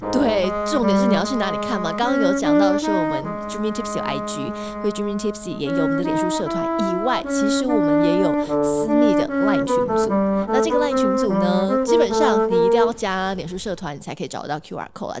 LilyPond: \new Staff \with { instrumentName = "bassoon" } { \time 4/4 \tempo 4 = 149 gis,4 gis4 g4 gis4~ | gis4 cis'4 d'4 dis'4 | gis1~ | gis2 cis'4 dis'4 |
e'2 cis'4 d'4~ | d'4 d4 d'4 cis'4 | b8 a8 g4 a8 b8 c'4 | g4 c'8 ais8 a4 ais4 | }